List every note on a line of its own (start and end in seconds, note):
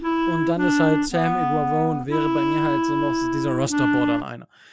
0.00 0.55 E4
0.55 1.09 D4
1.10 2.05 B3
2.08 3.68 E4
3.68 4.23 D4